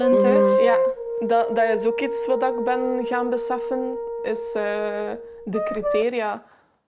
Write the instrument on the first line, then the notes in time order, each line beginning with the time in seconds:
horn
0.00 C5
0.96 A#4
5.53 D#5
5.82 D5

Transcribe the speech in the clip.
en thuis. Mhm. Ja, dat, dat is ook iets wat ik ben gaan beseffen. Is uh, de criteria